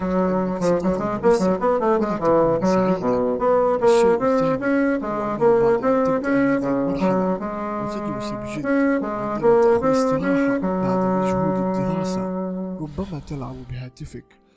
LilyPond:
\new Staff \with { instrumentName = "bassoon" } { \time 4/4 \tempo 4 = 150 fis4. f8 fis8 gis8 ais8 fis8 | b8 a8 gis8 e4 fis4 b,8~ | b,8 b4 ais4 c'4 cis'8~ | cis'8 gis4 ais4 c'4 cis'8~ |
cis'8 cis4 fis4 gis4.~ | gis4. cis'4 gis4 ais8~ | ais8 c'4 cis'4 fis4.~ | fis1 | }